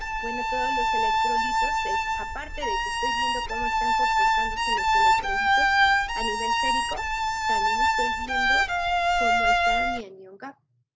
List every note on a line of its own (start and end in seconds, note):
0.00 2.60 A5
2.60 3.47 A#5
3.48 4.56 A5
4.56 4.77 A#5
4.77 5.20 A5
5.23 6.08 G5
6.08 6.95 A#5
6.96 8.27 A5
8.28 8.68 G5
8.68 9.98 F5